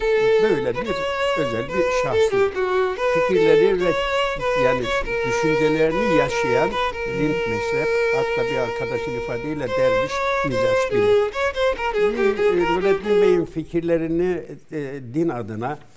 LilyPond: \new Staff \with { instrumentName = "violin" } { \time 4/4 \tempo 4 = 143 a'4.~ a'16 b'16 cis''2 | b'4 a'8 g'8 fis'4 b'4 | a'4 cis''4. b'4 cis''8 | ais'2 b'4 ais'4 |
b'8 ais'2.~ ais'8~ | ais'2. c''4 | cis''4 c''4 gis'4 cis''8 c''8 | ais'8 gis'8 g'8 gis'8 ais'8 g'8 gis'4 | }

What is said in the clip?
Böyle bir özel bir şahsiyet. Fikirleri ve yani düşüncelerini yaşayan rint meşrep hatta bir arkadaşın ifadeyle derviş mizaç biri. Bir e, Nurettin Bey'in fikirlerini e, din adına,